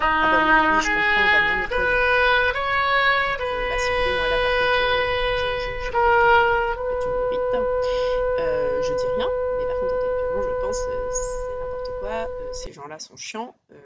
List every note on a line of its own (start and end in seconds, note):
0.00 0.83 D#4
0.83 1.68 G#4
1.71 2.54 B4
2.54 3.38 C#5
3.38 5.92 B4
5.93 6.76 A#4
6.76 12.66 B4